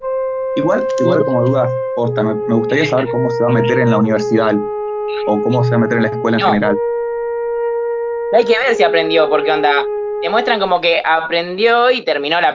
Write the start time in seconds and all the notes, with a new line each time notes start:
0.00 C5
2.03 G#4
3.05 A#4
4.04 G#4
6.62 A#4
8.66 G#4